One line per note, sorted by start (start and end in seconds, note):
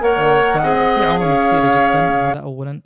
0.00 0.59 A#3
0.00 0.58 A#4
0.00 0.61 C#5
0.00 1.18 F#5
0.62 1.19 C4
0.62 2.34 G#4
0.62 1.19 D#5
1.19 2.34 C#4
1.19 2.34 C#5
1.19 2.34 F5